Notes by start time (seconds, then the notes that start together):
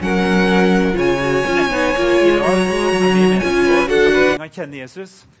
0.00 F#3 C#4 A#4 F#5
0.93 C#3 F4 C#5 G#5
1.20 F#4
1.45 C#4 F4
1.70 B3 D#4
1.97 A#3 F4
2.20 G#3
2.41 F#3 F#4 A#5
2.70 G#3
2.92 F#3
3.39 C#4 F4 G#5
3.65 B4
3.86 D4 F#4 A4 F#5
4.13 B4